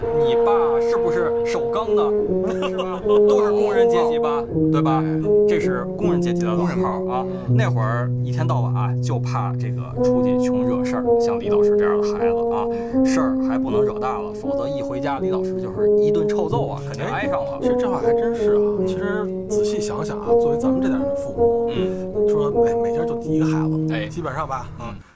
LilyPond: \new Staff \with { instrumentName = "tuba" } { \time 4/4 \tempo 4 = 80 ais2~ ais8 gis8 fis4 | gis4 ais4 dis4 gis8 fis8 | f4 fis4 b,2~ | b,4~ b,16 b4. ais8 gis8.~ |
gis16 ais4 c'4 gis4 cis'8.~ | cis'16 fis8. gis4 cis4 cis'8 b8 | ais8 gis8 fis4 gis4 ais8 c'8 | cis'8 ais8 fis8 gis8 ais4 dis4 | }